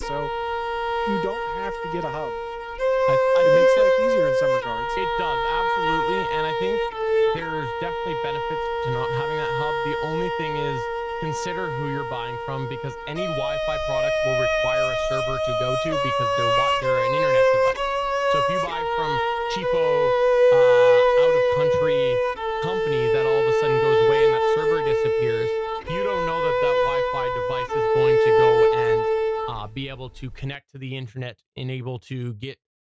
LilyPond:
\new Staff \with { instrumentName = "violin" } { \time 4/4 \tempo 4 = 65 ais'2. c''4~ | c''4 ais'2~ ais'8 a'8 | ais'1~ | ais'2~ ais'16 dis''4.~ dis''16~ |
dis''4~ dis''16 cis''4 c''4 cis''8.~ | cis''16 ais'4 b'2~ b'8.~ | b'16 a'2.~ a'8. | b'2 a'2 | }